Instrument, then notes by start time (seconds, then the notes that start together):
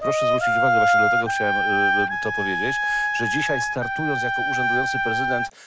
clarinet
0.00 D#5
0.40 F5
1.25 G5
2.08 G#5
3.80 G5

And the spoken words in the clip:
Proszę zwrócić uwagę, właśnie dlatego chciałem yy, to powiedzieć, że dzisiaj startując jako urzędujący prezydent